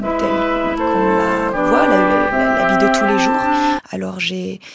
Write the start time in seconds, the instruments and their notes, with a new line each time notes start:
0.00 bassoon G#3, clarinet E4, oboe B4, flute E5
0.75 bassoon A3, oboe A4, flute C5
1.51 bassoon B3, clarinet D4, oboe G4, flute D5
2.30 clarinet C4, bassoon C4, flute E5
3.06 flute A5
3.41 clarinet D4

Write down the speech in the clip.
telle qu'on la voit, la, vie de tous les jours. Alors, j'ai,